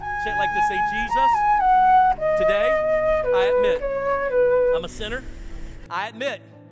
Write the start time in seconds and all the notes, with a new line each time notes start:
0.00 G#5
1.09 A#5
1.34 G#5
1.59 F#5
2.17 D#5
3.23 B4
3.80 C#5
4.29 B4